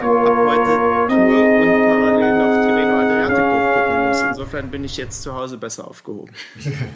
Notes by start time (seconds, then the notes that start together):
0.00 A#3 F4 A#4 C#5
1.07 C4 D#4 G#4 D#5
2.20 F#5
3.27 C#4 F5